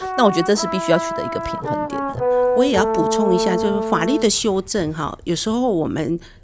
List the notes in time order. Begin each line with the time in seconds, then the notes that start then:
0.00 F#4
0.56 E4
1.64 D4
1.89 C#4
2.18 B3
2.71 A3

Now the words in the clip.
那我觉得这是必须要取得一个平衡点的。我也要补充。一下，就是法律的修正哈，有时候我们